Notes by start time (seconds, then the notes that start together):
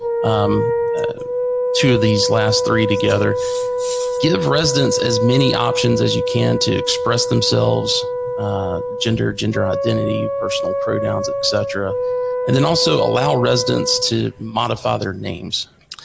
0.00 A#4
1.16 B4
9.51 C#5
11.85 B4